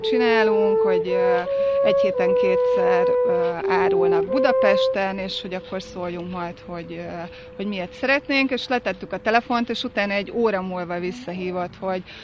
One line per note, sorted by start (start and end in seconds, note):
0.00 1.06 A4
1.06 1.42 B4
1.43 2.13 C#5
2.13 3.56 B4
3.59 4.27 G4
4.27 4.97 C5
4.97 10.68 B4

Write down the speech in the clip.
csinálunk, hogy ö, egy héten kétszer ö, árulnak Budapesten, és hogy akkor szóljunk majd, hogy, ö, hogy miért szeretnénk, és letettük a telefont, és utána egy óra múlva visszahívott, hogy